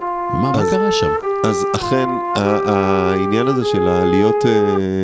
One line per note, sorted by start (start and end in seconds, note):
0.00 0.59 F4
0.59 1.19 A4
1.22 1.81 G4
1.81 2.41 F4
2.41 3.61 G4
3.61 4.81 G#4